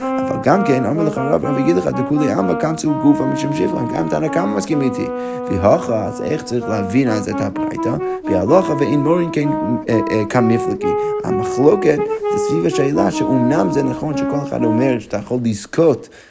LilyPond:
\new Staff \with { instrumentName = "saxophone" } { \time 4/4 \tempo 4 = 128 c'4 ais4 gis8 ais8 c'4 | cis'8 c'8 ais4 dis'2~ | dis'4 cis'4 b2~ | b2 ais4 b8 cis'8 |
dis'8 e'8 fis'8 dis'8 e'2 | dis'4 e'4 fis'4 gis'4 | fis'4. gis'16 a'16 gis'4 fis'8 e'8 | dis'2 cis'4 dis'4 | }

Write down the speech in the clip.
אבל גם כן אמר לך רב, רב יגיד לך דכולי עלמא קמצו גופה משום שפרה, גם תנא כמה מסכים איתי. והוכה, אז איך צריך להבין אז את הברייתא? והלוכה ואין מורין כן אה, אה, כמפלגי. המחלוקת זה סביב השאלה שאומנם זה נכון שכל אחד אומר שאתה יכול לזכות